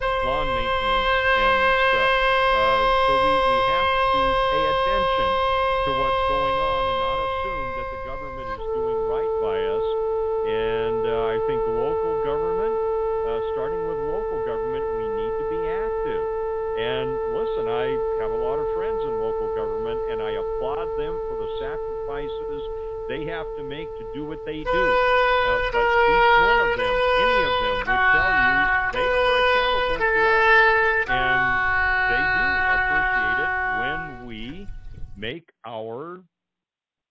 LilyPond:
\new Staff \with { instrumentName = "oboe" } { \time 4/4 \tempo 4 = 56 c''1~ | c''1 | a'1~ | a'1~ |
a'1~ | a'2. b'4 | ais'4 b'4 fis'4 b'4 | a'4 fis'2. | }